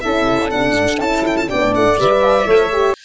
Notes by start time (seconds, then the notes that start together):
0.00 C#4 E4 A4 E5
0.50 D4 F#5
0.98 C#4 E4 A5
1.26 G5
1.36 A5
1.48 B3 D4 D5 G5
1.74 A3 F#5
1.98 G3 B4 E5
2.46 A3 A4 C#5
2.72 G4